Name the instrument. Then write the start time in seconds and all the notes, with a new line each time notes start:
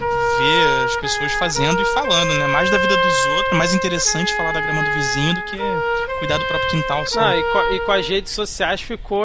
oboe
0.00 A#4
1.02 G#4
1.54 A#4
2.02 C5
4.05 G#4
5.58 A#4
6.07 C5
7.11 A#4